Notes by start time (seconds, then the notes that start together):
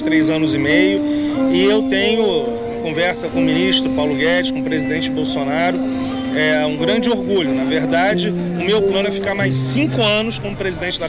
0.00 D#4
0.68 D4
1.34 C4
1.99 A#3
3.33 C4
6.77 B3
7.43 C4
8.09 F3
8.77 G3
9.39 C3